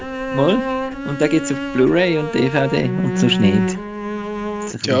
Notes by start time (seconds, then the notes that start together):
0.00 C4
0.92 C#4
1.87 A#3
2.82 F#3
3.74 G#3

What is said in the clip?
Mal. Und da geht es auf Blu-ray und DVD und so nicht. ja.